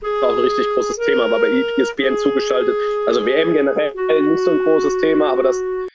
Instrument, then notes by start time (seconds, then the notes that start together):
clarinet
0.01 G#4
0.97 A#4
1.97 G#4
3.94 F#4